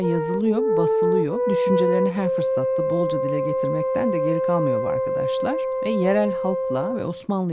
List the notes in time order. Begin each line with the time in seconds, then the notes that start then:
0.00 A#4
0.43 A4
1.28 B4
2.14 C5